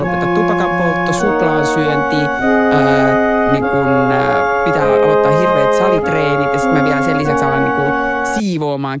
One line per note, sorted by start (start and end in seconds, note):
0.00 1.18 F3
0.00 1.21 F4
0.00 2.40 C#5
0.00 1.18 G#5
1.18 2.38 A#3
1.18 1.81 D#4
1.18 3.58 F#5
1.81 2.40 C#4
2.40 3.60 C4
2.40 7.20 G#4
2.40 3.60 D#5
3.60 4.81 C#4
3.60 4.79 C#5
3.60 4.79 F5
4.79 6.02 G#3
4.79 5.99 C5
4.79 6.00 D#5
6.02 6.61 C#4
6.02 8.40 C#5
6.02 7.21 F5
6.61 7.21 C4
7.22 8.40 A#3
7.22 8.40 C#4
7.22 8.40 F#5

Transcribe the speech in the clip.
lopettaa tupakan poltto, suklaan syönti, ää, niin kun, ää, pitää aloittaa hirveät salitreenit ja sitten mä vielä sen lisäksi alan niin siivoamaan